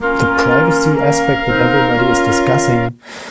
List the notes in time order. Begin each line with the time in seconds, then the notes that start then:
0.00 A#3 C#4 F4 A#4
0.95 A#4 F5
1.47 C4 D#4
1.93 C#4 F4